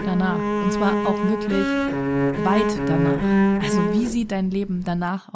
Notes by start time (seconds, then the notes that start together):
0.00 G#3
1.50 C#4
1.91 C#3
2.35 G#3
2.76 C#3
3.19 G3
3.60 G#3